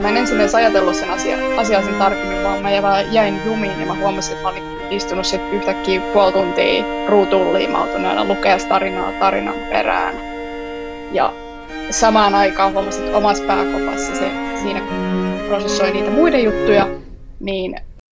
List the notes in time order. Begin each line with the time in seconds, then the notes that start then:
0.00 D4 G4 A#4 F5
0.27 F4 G#4
0.52 D#4 G4 G5
1.02 C4 C5
1.58 G#3 F5
2.11 A#3 D4 A#4
2.62 D#3 D#4 G5
4.78 A#3 D4 F5
11.67 D#4 G5
12.75 C4 G#4 D#5
13.26 C#4 F5
14.06 C4
14.31 A#3 A#4
14.60 G#3
14.87 F#3 D#5
15.36 G#3 G#4
15.64 C4 C#5
15.80 A#3
15.91 C4 D#5
16.45 C#3 F4 C#5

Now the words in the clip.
Mä en ensin edes ajatellut sen asia, asiaa sen tarkemmin, vaan mä jäin jumiin ja mä huomasin, että mä olin istunut sitten yhtäkkiä puoli tuntia ruutuun liimautuneena lukea tarinaa tarinan perään. Ja samaan aikaan huomasin, että omassa pääkopassa se, siinä prosessoi niitä muiden juttuja, niin